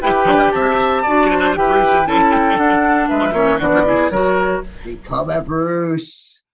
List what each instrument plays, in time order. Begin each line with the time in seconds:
0.00 bassoon E4, clarinet G4, oboe B4, flute G5
0.26 bassoon D4
0.51 bassoon C4, oboe E5, flute A5
1.02 bassoon D4, clarinet F#4, oboe D5
1.30 oboe C5
1.53 bassoon E4, clarinet G4, oboe B4, flute G5
2.05 bassoon C#4, clarinet E4, oboe A4, flute A5
2.31 flute G5
2.55 clarinet D4, bassoon D4, flute F#5
3.08 bassoon G#3, oboe B4, flute E5
3.32 bassoon A#3, clarinet C#4, oboe C#5
3.58 bassoon B3, clarinet D4, oboe F#4, flute D5
3.85 clarinet E4, oboe G#4
4.10 bassoon F#3, clarinet F#4, oboe A#4, flute C#5